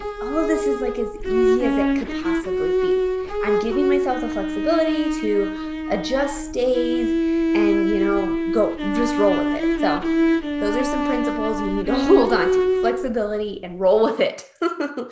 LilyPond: \new Staff \with { instrumentName = "viola" } { \time 4/4 \tempo 4 = 147 gis'2. fis'4 | cis'4 dis'8 e'8 fis'2 | gis'4 fis'4 dis'2~ | dis'1~ |
dis'8 e'2.~ e'8~ | e'4. d'2 e'8 | d'8 e'4 d'2~ d'8~ | d'4 cis'4 fis'2 | }